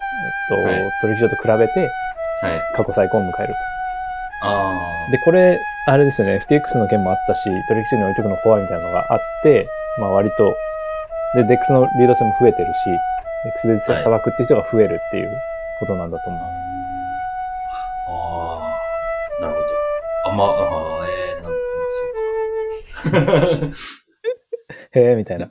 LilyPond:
\new Staff \with { instrumentName = "flute" } { \time 4/4 \tempo 4 = 84 g''2 fis''4 e''4 | fis''2 gis''2~ | gis''4 fis''4. gis''4 e''8~ | e''4. dis''2 e''8 |
fis''8 g''4 fis''4 e''4.~ | e''2~ e''8 fis''4.~ | fis''2 e''4 d''4 | e''8 d''8 cis''4 b'4 a'4 | }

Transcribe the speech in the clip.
えっと、はい取引所と比べてはい。過去最高を迎えると。ああ。で、これ、あれですよね、FTX の件もあったし、取引所に置いとくの怖いみたいなのがあって、まあ割と、で、DEX のリード性も増えてるし、DEX ではい裁くっていう人が増えるっていう ことなんだと思います。ああ、なるほど。あ、まあ、あーええなんですな、そうか。へえ、みたいな。